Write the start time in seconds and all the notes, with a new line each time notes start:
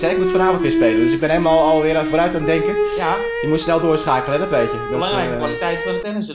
0.00 F#4
0.59 E4
1.20 D#4
2.40 G#4
3.00 A#4
3.61 G#4
5.42 A#4